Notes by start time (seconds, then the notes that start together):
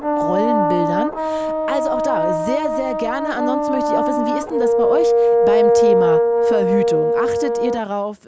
0.00 D4
1.14 D#4
3.35 D4
4.48 A#3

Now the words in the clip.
Rollenbildern. Also auch da sehr, sehr gerne. Ansonsten möchte ich auch wissen, wie ist denn das bei euch beim Thema Verhütung? Achtet ihr darauf?